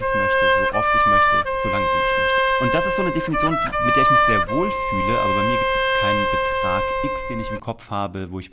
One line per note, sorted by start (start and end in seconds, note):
0.00 0.73 C5
0.73 1.44 D5
1.44 3.30 C5
3.32 3.49 D5
3.49 3.68 E5
3.71 4.45 D5
4.46 7.60 C5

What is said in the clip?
es möchte, so oft ich möchte, so lange wie ich möchte. Und das ist so eine Definition, die, mit der ich mich sehr wohl fühle, aber bei mir gibt es jetzt keinen Betrag X, den ich im Kopf habe, wo ich